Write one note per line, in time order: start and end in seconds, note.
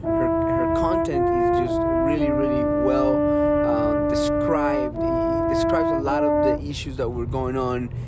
0.03 1.10 E4
1.10 1.65 F4
1.65 2.18 E4
2.18 4.93 D4
4.93 6.03 E4
6.04 6.59 D4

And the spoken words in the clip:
her her content is just really really well um, described he describes a lot of the issues that were going on